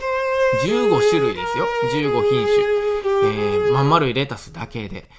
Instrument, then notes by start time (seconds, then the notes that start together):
violin
0.00 C5
0.67 G#4
1.35 A#4
2.02 G#4
3.02 G4
3.35 G#4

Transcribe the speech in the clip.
15種類ですよ。15品種。えー、まん丸いレタスだけで。